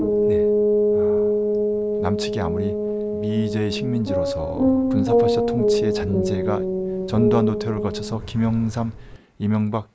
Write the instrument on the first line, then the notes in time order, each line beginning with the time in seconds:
tuba
0.00 G#3
4.06 C#4
4.58 C4
5.06 A#3
5.57 G#3
6.12 F#3
7.14 G#3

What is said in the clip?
네. 남측이 아무리 미제의 식민지로서 군사파시아 통치의 잔재가 전두환 노태우를 거쳐서 김영삼, 이명박,